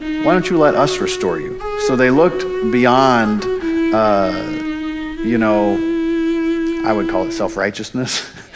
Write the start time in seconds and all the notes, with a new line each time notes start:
0.00 D#4
0.40 F#4
1.59 G#4
1.99 F#4
3.23 G#4
3.39 F#4
3.61 E4
4.01 D#4
5.17 E4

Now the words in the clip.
Why don't you let us restore you? So they looked beyond, uh, you know, I would call it self righteousness,